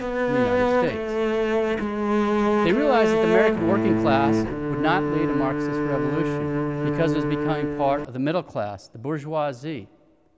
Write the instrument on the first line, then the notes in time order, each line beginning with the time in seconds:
cello
0.00 B3
0.88 A3
1.79 G#3
2.71 A3
3.55 A2
4.49 D3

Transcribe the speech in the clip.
in the United States. They realized that the American working class would not lead a Marxist revolution because it was becoming part of the middle class, the bourgeoisie.